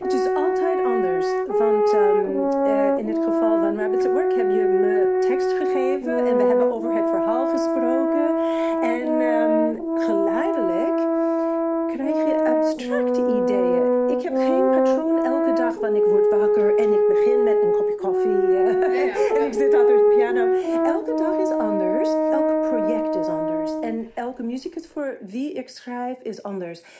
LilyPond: \new Staff \with { instrumentName = "horn" } { \time 4/4 \tempo 4 = 80 fis'2 gis'4 cis'4 | e'4 fis'2. | b4 e'2. | dis'4 e'2. |
dis'4 b2 c'4 | e'4 gis'2. | fis'4. gis'16 a'16 gis'4 fis'8 e'8 | dis'1 | }